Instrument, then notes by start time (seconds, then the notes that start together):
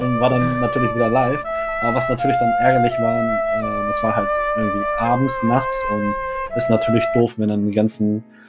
flute
0.00 D5
1.44 E5
2.18 F5
2.89 E5
3.62 D5
5.04 C5
6.49 E5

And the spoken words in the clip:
und war dann natürlich wieder live. Aber was natürlich dann ärgerlich war, äh, das war halt irgendwie abends, nachts und ist natürlich doof, wenn dann die ganzen